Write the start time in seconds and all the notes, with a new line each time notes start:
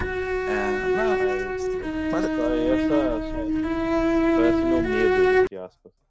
0.00 F#4
1.82 D#4
3.63 E4
4.84 F#4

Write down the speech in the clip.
É, não. Mas, mas... Só essa. Só, só esse meu medo, entre aspas.